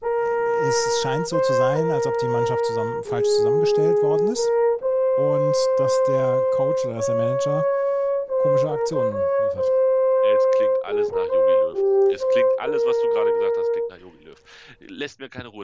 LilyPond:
\new Staff \with { instrumentName = "horn" } { \time 4/4 \tempo 4 = 138 ais'2. c''4 | ais'2. gis'4~ | gis'2 ais'4 c''4~ | c''1 |
cis''2. c''4 | ais'8 c''8 cis''4 c''2~ | c''4 gis'8 ais'8 c''4 g'4 | c''4 ais'2. | }